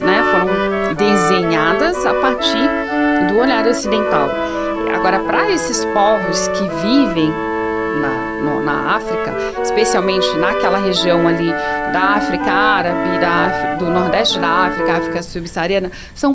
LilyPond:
<<
  \new Staff \with { instrumentName = "flute" } { \time 4/4 \tempo 4 = 126 d''4. e''8 fis''4 e''4 | d''4 e''4 fis''4 e''4 | d''4 e''8 d''8 cis''4 b'4 | cis''4 d''4 e''4 cis''4~ |
cis''2. e''4 | fis''4 d''2 e''4 | fis''2 g''4 e''4 | fis''4 e''8 d''8 cis''4 b'4 | }
  \new Staff \with { instrumentName = "oboe" } { \time 4/4 a'4 b'8 cis''8 d''4 cis''4 | b'4 a'2. | b'2 a'4 gis'4 | a'2 b'4 a'4~ |
a'2. cis''8 b'8 | cis''4 b'2 a'4~ | a'2 b'4 a'4~ | a'4 b'4 a'2 | }
  \new Staff \with { instrumentName = "clarinet" } { \time 4/4 fis'4 g'4 a'4. g'8 | fis'4 e'4 d'4 e'4 | fis'4 e'2.~ | e'4 fis'4 e'2~ |
e'2. a'8 g'8 | fis'2 g'4 e'4 | d'2. e'4 | d'4 b4 cis'8 d'8 e'4 | }
  \new Staff \with { instrumentName = "bassoon" } { \time 4/4 d'4 g4 d4 a4 | b4 cis'4 d'4 cis'4 | b8 a8 gis4 a4 e4 | a8 gis8 fis4 gis4 a4~ |
a1 | ais4 b2 cis'4 | d'4 cis'4 b4 cis'4 | d'4 gis4 a4 e4 | }
>>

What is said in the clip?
né? Foram desenhadas a partir do olhar ocidental. Agora, para esses povos que vivem na, no, na África, especialmente naquela região ali da África Árabe, da, do Nordeste da África, África subsaariana, são